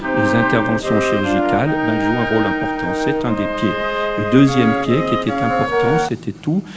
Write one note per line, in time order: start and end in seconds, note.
0.00 0.81 C3
0.00 0.81 D#4
0.00 0.82 G4
0.00 0.80 C5
0.80 1.22 C4
0.80 1.22 G4
0.80 1.42 C5
0.80 1.21 D#5
1.22 1.62 D4
1.22 1.62 F4
1.22 1.64 F5
1.42 3.24 A#4
1.62 3.65 D#4
1.62 2.83 D#4
1.62 3.25 G5
2.83 3.23 D#3
3.25 4.47 G#3
3.25 4.45 C5
3.25 4.47 D#5
3.67 5.67 G#4
4.45 4.87 C#4
4.45 4.86 C#5
4.45 4.85 F5
4.85 5.26 C4
4.85 5.26 D#5
5.26 5.46 C#4
5.26 6.07 C#5
5.26 5.68 F5
5.48 5.69 C4
5.67 6.09 A#3
5.67 6.08 A#4
5.67 6.09 F#5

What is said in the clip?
les interventions chirurgicales, ben, jouent un rôle important. C'est un des pieds. Le deuxième pied qui était important, c'était tout